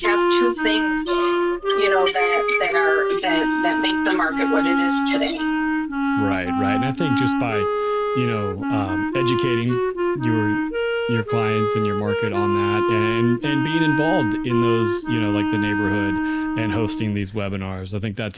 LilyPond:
\new Staff \with { instrumentName = "clarinet" } { \time 4/4 \tempo 4 = 112 f'4 dis'4 f'4 g'4 | gis'4 g'4 dis'2 | cis'2 dis'4 cis'4 | c'4 cis'4 gis'2 |
cis'8 dis'8 f'4 fis'8 f'8 dis'4 | ais'4 gis'4. ais'8 f'4~ | f'4 dis'2 f'4 | dis'1 | }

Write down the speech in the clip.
have two things you know that that are that that make the market what it is today. Right right. And i think just by you know um, educating your your clients and your market on that and and being involved in those you know like the neighborhood and hosting these webinars. I think that's